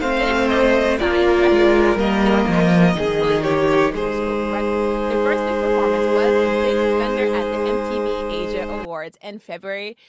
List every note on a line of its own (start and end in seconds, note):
0.00 0.99 A3
0.00 1.00 C4
0.00 0.98 C5
0.00 0.48 F5
0.48 0.97 D#5
0.98 1.50 A#3
0.98 1.97 F4
0.98 2.96 A#4
0.98 1.97 D5
1.50 1.95 G#3
1.95 2.44 G3
1.95 2.94 A#3
1.95 3.43 D#5
2.47 2.94 F3
2.94 3.92 D#3
2.94 8.84 D#4
2.94 3.44 G#4
3.43 3.93 G4
3.43 3.92 C#5
3.92 8.83 G#3
3.92 8.85 G#4
3.92 8.85 C5